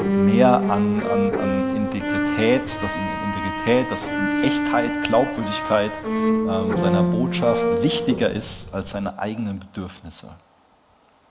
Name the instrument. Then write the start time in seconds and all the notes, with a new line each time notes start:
double bass
0.00 G3
0.66 G#3
1.01 A#3
1.35 C4
1.99 D4
2.68 D#4
4.04 D4
5.37 D#4
6.03 A3
6.74 F3
7.42 A#3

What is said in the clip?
mehr an, an, an Integrität, dass ihm Integrität, dass ihm Echtheit, Glaubwürdigkeit ähm, seiner Botschaft wichtiger ist als seine eigenen Bedürfnisse.